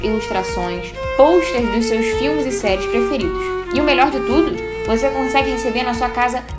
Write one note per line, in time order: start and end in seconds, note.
0.01 0.92 A#4
0.94 1.60 C5
1.60 1.79 A#4
1.79 2.47 A4
2.48 2.59 G4
2.61 2.73 F#4
2.73 3.18 G4
3.20 3.66 F#4
3.66 4.11 F4
4.11 4.53 G4
4.53 6.35 A4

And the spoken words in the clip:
ilustrações, posters dos seus filmes e séries preferidos. E o melhor de tudo, você consegue receber na sua casa